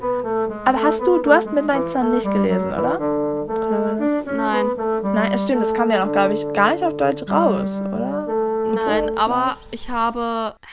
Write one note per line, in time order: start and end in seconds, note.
0.00 0.23 B3
0.23 0.48 A3
0.48 0.73 G#3
0.73 0.98 A3
0.98 1.23 B3
1.23 1.44 A3
1.44 1.69 G#3
1.72 1.97 E3
2.00 2.23 A3
2.23 2.48 G3
2.48 2.73 F#3
2.74 2.97 E3
2.97 3.47 D3
3.47 3.97 A3
3.98 4.23 D4
4.25 4.50 C#4
4.50 4.75 B3
4.77 5.02 A3
5.02 5.51 G3
5.51 6.02 A3
6.02 7.26 D3
7.26 8.25 G3
8.25 9.26 A3